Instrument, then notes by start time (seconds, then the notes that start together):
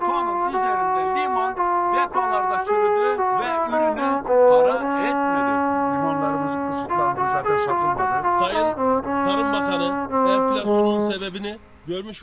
trombone
0.00 F4
0.52 F#4
1.56 F4
2.13 F#4
2.66 G#4
3.17 F#4
3.44 E4
3.70 D#4
3.96 C#4
4.27 B3
4.78 C#4
6.89 F4
7.16 F#4
7.44 G#4
7.69 F4
7.98 F#4
8.23 F4
8.51 D#4
8.76 C4
9.03 C#4
10.09 C4
10.62 G#3